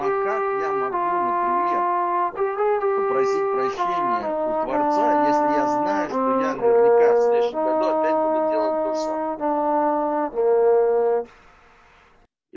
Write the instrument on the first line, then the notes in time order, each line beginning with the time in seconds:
trombone
0.00 G4
0.91 F4
2.36 G4
2.57 G#4
2.80 G4
3.77 F4
4.21 D#4
4.68 D4
6.10 C4
6.60 A#3
7.52 D#4
9.38 D4
10.31 A#3